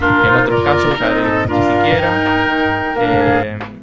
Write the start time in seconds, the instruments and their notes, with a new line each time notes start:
0.00 bassoon A#3, clarinet D4, oboe F4, flute A#4
0.24 clarinet D#4, flute C5
0.48 clarinet F4, oboe A#4, flute D5
0.96 bassoon C4, clarinet D#4, flute D#5
1.22 oboe A4
1.46 bassoon D4, clarinet F4, oboe A#4, flute F5
1.97 clarinet D#4, bassoon D#4, flute G5
2.46 bassoon D#3
2.94 bassoon A#3, clarinet D4, flute F5
3.18 oboe G#4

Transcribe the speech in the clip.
en otros casos ya ni siquiera. Eh,